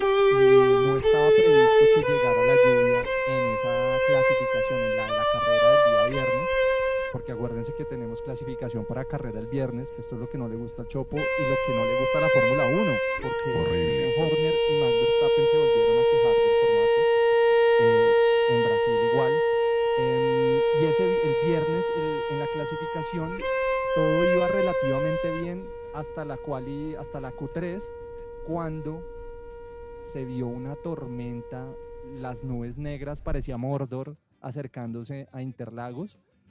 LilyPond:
\new Staff \with { instrumentName = "violin" } { \time 4/4 \tempo 4 = 59 g'4 a'4 b'4 c''4~ | c''4 d''4 c''4 ais'4~ | ais'2. c''4~ | c''4 ais'2.~ |
ais'1~ | ais'2. c''4~ | c''4 ais'2.~ | ais'1 | }